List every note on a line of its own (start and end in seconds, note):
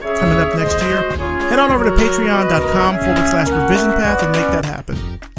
0.00 0.56 C#3
0.00 0.87 G#4
0.00 0.58 C#5
0.00 0.57 E5
0.56 1.14 G#3
0.56 1.18 C5
0.56 1.15 D#5
0.87 1.16 F#4
1.17 1.75 C#3
1.17 1.75 F4
1.17 1.76 G#4
1.17 2.30 C#5
1.75 2.32 F#3
1.75 2.90 F#4
1.75 2.30 A#4
2.30 2.88 B3
2.30 2.59 B4
2.30 2.88 D#5
2.59 2.88 A#4
2.88 3.44 C#4
2.88 4.06 C#4
2.88 3.48 G#4
2.88 3.46 E5
3.44 4.01 A#3
3.44 3.75 F#5
3.50 4.61 F#4
3.75 4.04 E5
4.05 4.61 B3
4.05 4.34 B3
4.05 4.61 D5
4.34 4.61 C#4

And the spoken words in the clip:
coming up next year, head on over to patreon.com forward slash revision path and make that happen.